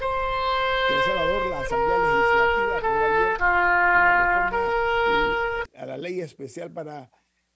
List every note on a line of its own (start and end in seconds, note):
0.00 1.69 C5
1.69 2.81 A#4
2.81 3.38 A4
3.39 4.51 F4
4.51 5.64 A#4